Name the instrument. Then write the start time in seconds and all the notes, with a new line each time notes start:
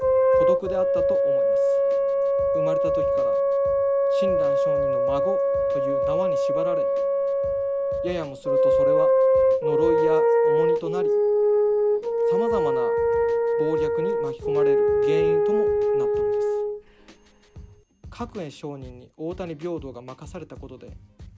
horn
0.00 C5
0.63 C#5
8.44 C5
9.62 A#4
10.82 G#4
12.02 A#4
14.42 G#4